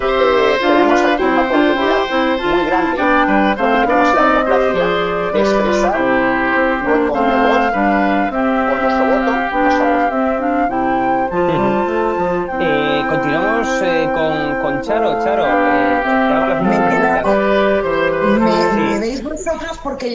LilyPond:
<<
  \new Staff \with { instrumentName = "flute" } { \time 4/4 \tempo 4 = 101 e''4 f''4 g''2 | a''4 g''4 f''4 dis''4 | d''2 c''2 | f''2 e''4. f''8 |
g''8 f''8 e''8 f''8 g''4 a''4~ | a''4 g''2.~ | g''4 f''2 e''4 | f''8 e''8 d''4 c''2 | }
  \new Staff \with { instrumentName = "oboe" } { \time 4/4 c''4. b'8 c''2~ | c''4 d''8 b'8 c''8 d''4 c''8~ | c''4 b'4 g'2 | c''4 b'4 g'2~ |
g'2 c''2~ | c''1~ | c''2 g'2 | a'4 b'4 c''8 b'8 a'4 | }
  \new Staff \with { instrumentName = "clarinet" } { \time 4/4 g'4 f'4 e'8 f'8 g'8 e'8 | f'8 e'8 d'4 c'8 d'8 dis'8 g'8 | gis'4 g'8 f'8 e'4. d'8 | c'4 d'4 c'2 |
d'4 c'8 d'8 e'4 f'4~ | f'4 e'2.~ | e'2 d'4 c'4~ | c'4 g'2 f'8 e'8 | }
  \new Staff \with { instrumentName = "bassoon" } { \time 4/4 c'4 d'4 c'8 d'8 e'8 c'8 | f'4 b8 g8 a8 b8 c'4 | f4 g4 c4 c'8 ais8 | a4 g4 c'2 |
b4 c'4 c4 f8 g8 | a8 f8 c'2.~ | c'4 a4 b4 c'4 | f4 g4 e4 f4 | }
>>